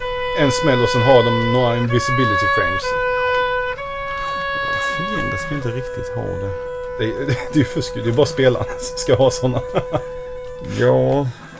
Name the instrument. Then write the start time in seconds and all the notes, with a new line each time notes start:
oboe
0.00 B4
1.88 C#5
2.82 B4
3.76 C#5
5.61 B4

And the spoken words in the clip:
En smäll och sen har de några invisibility frames. Ja, fiender ska inte riktigt ha det. Det är, det är ju fusk Det är bara spelarna som ska ha sådana. Ja,